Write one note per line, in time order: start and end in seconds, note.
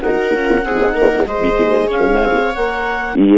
0.00 0.33 D#4
0.00 0.32 F#4
0.00 0.65 A#4
0.00 1.26 F#5
0.32 0.64 C#4
0.32 0.64 F4
0.64 0.94 C4
0.64 1.27 D#4
0.64 0.94 G#4
0.94 1.25 A#3
0.94 1.26 A#4
1.25 1.88 G#3
1.25 2.54 G#4
1.25 1.87 C5
1.25 1.89 D#5
1.87 2.21 C#4
1.87 3.13 C#5
1.87 2.54 F5
2.22 2.54 C4
2.54 3.15 A#3
2.54 3.15 A#4
2.54 3.15 F#5